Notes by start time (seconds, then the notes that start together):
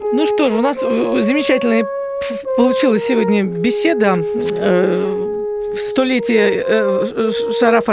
0.00 G#4
0.50 A#4
0.75 C5
0.98 C#5
2.44 C5
2.93 A#4
3.42 G#4
6.16 A#4
6.61 C5
7.13 A#4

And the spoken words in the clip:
Ну что же, у нас э, замечательная получилась сегодня беседа э, столетие э, Шарафа